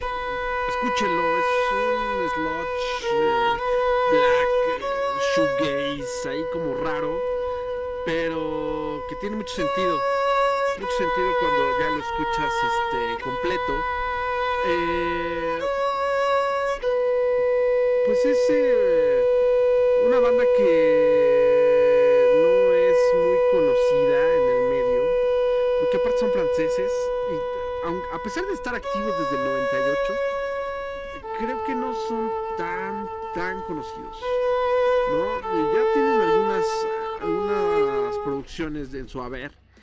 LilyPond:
\new Staff \with { instrumentName = "violin" } { \time 4/4 \tempo 4 = 50 b'2~ b'8 ais'8 b'4 | cis''4 b'2. | cis''4 b'4 ais'4 b'4~ | b'4 cis''4 b'2~ |
b'1~ | b'1 | cis''2 a'2~ | a'8 b'4 a'4. gis'4 | }